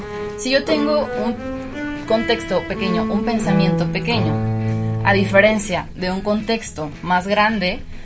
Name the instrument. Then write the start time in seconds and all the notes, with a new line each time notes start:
double bass
0.00 G#3
0.71 A3
1.03 B3
1.37 C4
1.72 D4
2.05 E4
2.74 A3
3.43 E3
4.12 A2